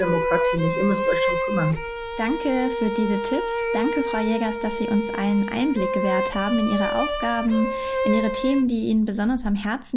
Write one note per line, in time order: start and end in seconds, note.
0.00 0.57 B4
0.57 1.73 C5
1.74 5.75 A#4
5.75 6.32 C5
6.32 7.47 D5
7.49 8.65 C5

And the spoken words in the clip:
Demokratie nicht. Ihr müsst euch schon kümmern. Danke für diese Tipps. Danke, Frau Jägers, dass Sie uns einen Einblick gewährt haben in Ihre Aufgaben, in Ihre Themen, die Ihnen besonders am Herzen